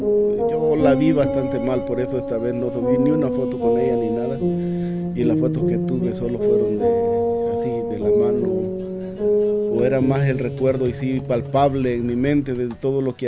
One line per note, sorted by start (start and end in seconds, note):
0.00 0.38 G#3
0.38 0.78 A#3
0.79 1.19 C4
1.21 2.81 C#4
2.81 3.60 B3
3.60 4.39 A#3
4.39 5.17 F3
5.17 5.57 D#3
5.60 5.98 F3
5.98 6.37 F#3
6.37 6.77 G#3
6.79 7.99 A#3
8.00 8.39 G#3
8.39 9.17 F#3
9.17 9.97 G#3
10.00 11.60 C#3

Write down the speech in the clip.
yo la vi bastante mal, por eso esta vez no subí ni una foto con ella ni nada. Y las fotos que tuve solo fueron de así, de la mano, o era más el recuerdo y sí palpable en mi mente de todo lo que